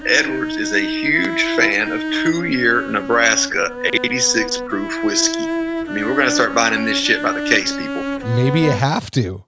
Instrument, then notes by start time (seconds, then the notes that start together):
cello
0.00 D#4
1.13 E4
1.75 D#4
2.33 C#4
3.52 B3
4.70 E4
5.86 D4
6.44 C#4
7.03 D4
7.61 C#4
8.21 B3